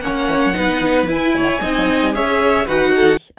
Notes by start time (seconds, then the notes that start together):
0.00 A#3 C#4 C#5 F#5
0.53 B3 D#4 B4
1.07 E4 G#5
1.36 C#5
1.61 C4 D#4 D#5
2.13 C#4 G#4 C#5 E5
2.65 D#4 F#4 B4 F#5
2.96 A4